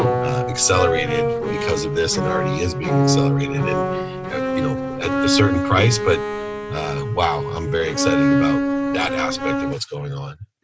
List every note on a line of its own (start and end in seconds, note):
0.00 0.72 B2
0.73 1.05 B3
1.05 1.41 A#3
1.45 2.15 G#3
2.15 2.87 F#3
2.87 3.59 C#3
3.59 4.30 F#3
4.30 5.02 C4
5.04 5.76 C#4
5.78 7.93 G#3
7.93 9.01 C#4
9.04 9.37 C4
9.37 9.73 C#4